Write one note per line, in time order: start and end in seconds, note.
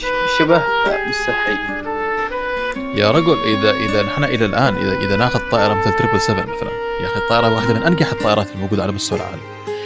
0.02 0.47 B4
0.47 0.90 A#4
0.90 1.83 G#4
1.85 2.30 A4
2.30 2.74 B4
2.74 4.59 C#5
4.64 5.55 B4
5.55 6.46 A4
6.46 8.31 A#4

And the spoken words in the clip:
شبه آه، مستحيل. يا رجل إذا إذا نحن إلى الآن إذا إذا ناخذ طائرة مثل triple 7 مثلا يا أخي الطائره واحدة من أنجح الطائرات الموجوده على مستوى العالم.